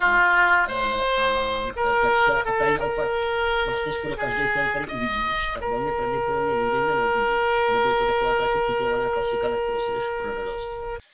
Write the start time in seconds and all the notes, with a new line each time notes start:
0.00 F4
0.68 C5
1.75 A#4
2.44 A4
2.79 A#4
4.17 G#4
4.88 D#5
5.60 A#4